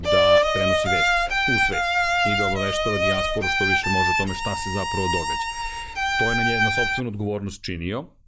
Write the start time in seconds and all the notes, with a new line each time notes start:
0.04 D5
0.43 D#5
0.85 F5
1.29 G5
1.71 F5
2.55 D#5
3.41 G5
3.83 A5
4.27 A#5
5.95 G5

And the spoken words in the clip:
da prenosi vesti u svet i da obaveštava dijasporu što više može o tome šta se zapravo događa. To je na njena sobstvenu odgovornost činio,